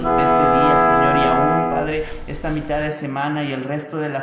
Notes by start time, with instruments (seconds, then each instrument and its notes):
0.00 bassoon E3, clarinet B3, oboe E4, flute G#4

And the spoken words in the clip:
este día, Señor, y aún, Padre, esta mitad de semana y el resto de la